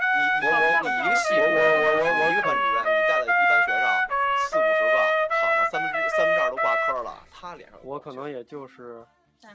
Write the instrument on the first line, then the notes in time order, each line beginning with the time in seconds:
trumpet
0.00 F#5
0.41 G#5
0.84 F#5
1.03 F5
1.24 D#5
2.04 G#5
2.43 C#5
2.84 D#5
3.27 F5
3.67 F#5
4.09 C#5
4.52 D#5
5.29 E5
5.73 F#5
5.93 E5
6.12 D#5
6.56 E5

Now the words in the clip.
你你我我你一个系我我我我我一个班主任，你带的一班学生四五十个，好嘛，三分之三分之二都挂科了，他脸上我可能也就是